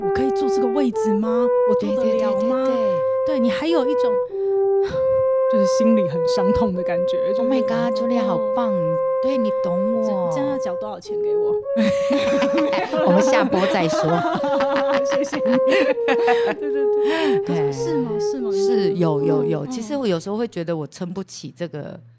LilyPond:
\new Staff \with { instrumentName = "horn" } { \time 4/4 \tempo 4 = 98 g'4. a'8 b'4 c''4~ | c''2 b'4 g'4 | c''2 b'4 c''4~ | c''1~ |
c''2 gis'4 cis''4~ | cis''4 c''4 cis''8 dis''8 f''8 cis''8~ | cis''4 c''4 ais'4 gis'4 | g'8 gis'8 ais'8 gis'8 g'4 gis'4 | }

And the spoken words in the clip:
我可以坐这个位置吗？我做得了吗？对你还有一种就是心里很伤痛的感觉。Oh my god，朱莉好棒！对你懂我。这样要缴多少钱给我？我们下播再说。谢谢你。对对对，是吗？是吗？是有有有。其实我有时候会觉得我撑不起这个。